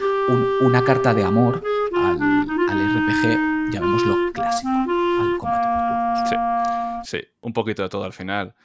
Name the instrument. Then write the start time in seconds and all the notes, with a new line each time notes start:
clarinet
0.00 G4
1.62 G#4
1.90 F4
2.17 D4
2.45 D#4
2.57 F4
2.69 D#4
3.78 F4
4.34 A#3
4.61 C4
4.86 F4
5.41 A#3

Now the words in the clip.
una carta de amor al, al RPG, llamémoslo clásico, al combate por turnos. Sí. Sí, un poquito de todo al final.